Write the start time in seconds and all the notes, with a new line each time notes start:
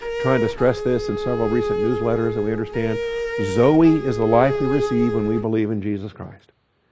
0.01 A#4
0.58 G#4
2.73 A#4
3.83 G#4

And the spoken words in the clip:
trying to stress this in several recent newsletters that we understand. Zoe is the life we receive when we believe in Jesus Christ.